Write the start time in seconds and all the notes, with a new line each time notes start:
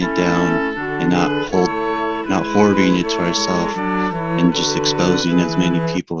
0.00 A3 C#4 E4 A4
0.74 D3 D4 F#4
1.09 G#4 B4
1.48 A3 E4 A4 C#5
2.24 G#3 B4
3.00 A3 A4 C#5
3.37 G#3
3.74 F#3 D4 D5
4.11 E3 E4 C#5
4.50 D3 F#4 B4
5.24 E3 E4 G#4